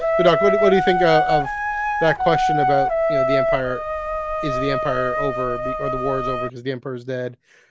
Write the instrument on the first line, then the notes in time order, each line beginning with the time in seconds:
flute
0.00 E5
0.70 F#5
1.43 G#5
2.17 F#5
2.89 E5
3.62 D#5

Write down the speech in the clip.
so Doc, what what do you think of, of that question about you know the Empire is the empire over or the war is over because the emperor is dead